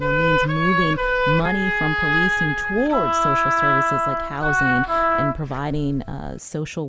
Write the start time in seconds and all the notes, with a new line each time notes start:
0.00 B4
0.47 C#5
0.96 B4
1.43 G#4
2.91 E4
4.41 F#4
4.87 E4